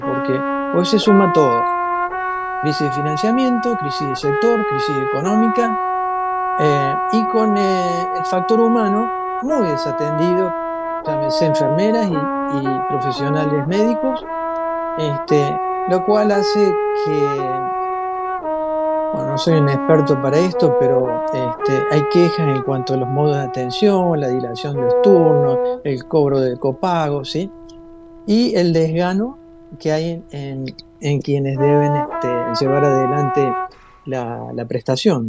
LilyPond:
\new Staff \with { instrumentName = "trombone" } { \time 4/4 \tempo 4 = 57 cis'4 f'4 fis'2 | gis'4 fis'2.~ | fis'4 e'4. dis'4 cis'8 | fis'8 cis'8 dis'8 e'4 fis'4 gis'8~ |
gis'8 fis'4 dis'4 cis'4 b8 | dis'8 gis'4 fis'2 b8~ | b8 e'2.~ e'8~ | e'2 d'8 e'8 fis'4 | }